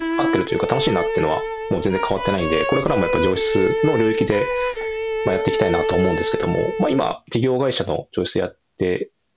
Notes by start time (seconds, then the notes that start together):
0.00 E4
0.47 A4
1.89 A#4
2.17 B4
2.37 C#5
2.87 B4
3.33 A4
4.30 B4
4.74 A4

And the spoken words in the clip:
合ってるというか楽しいなっていうのはもう全然変わってないんで、これからもやっぱ上質の領域で、まあ、やっていきたいなと思うんですけども、まあ、今、企業会社の上質やって